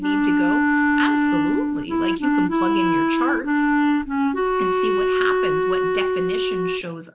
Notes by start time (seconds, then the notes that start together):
0.00 D4
1.86 E4
2.18 D4
2.48 E4
3.42 D4
4.05 C#4
4.33 F#4